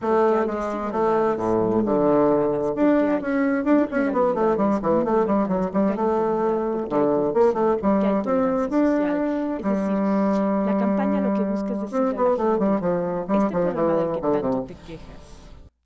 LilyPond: \new Staff \with { instrumentName = "bassoon" } { \time 4/4 \tempo 4 = 131 a4 gis4 a4 a,4 | d2 d'4 cis'4 | d'8 cis'8 b8 a8 g8 e8 a8 g8 | fis8 g8 a2 d4 |
ais8 a8 g4 c'4 d'4~ | d'4 g2.~ | g2 c'8 b8 a8 g8 | f4 g8 f8 e4 d8 c8 | }